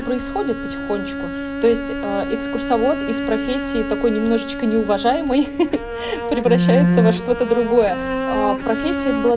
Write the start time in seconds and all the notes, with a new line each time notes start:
0.00 C#4
5.73 A#3
6.44 F3
7.16 A#3
7.88 C4
8.60 C#4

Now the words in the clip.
происходит потихонечку. То есть э, экскурсовод из профессии такой немножечко неуважаемой превращается во что-то другое. Э, профессия это была